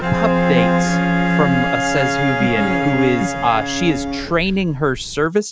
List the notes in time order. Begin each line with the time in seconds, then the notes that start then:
0.00 F3 C4 G#4 F5
0.87 C#4
1.72 C#3